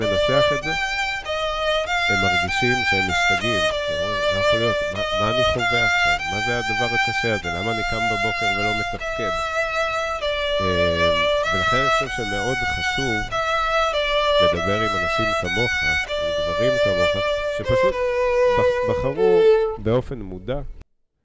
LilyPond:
\new Staff \with { instrumentName = "violin" } { \time 4/4 \tempo 4 = 97 d''4 g''4 dis''4 f''4 | g''4 f''8 dis''8 d''2 | dis''4 f''4 g''2 | f''2~ f''8 e''4.~ |
e''8 d''2 e''4 fis''8~ | fis''4. e''4 d''4 e''8~ | e''4 fis''4 d''2~ | d''8 c''8 b'2 a'4 | }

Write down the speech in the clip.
לנסח את זה, הם מרגישים שהם משתגעים, כי הם אומרים, לא יכול להיות, מה, מה אני חווה עכשיו? מה זה הדבר הקשה הזה? למה אני קם בבוקר ולא מתפקד? אמ, ולכן אני חושב שמאוד חשוב לדבר עם אנשים כמוך, עם גברים כמוך, שפשוט בחרו באופן מודע